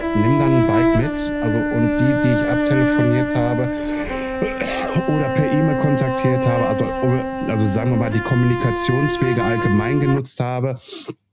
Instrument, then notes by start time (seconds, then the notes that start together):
cello
0.00 E4
1.01 D4
4.08 C4
8.12 F4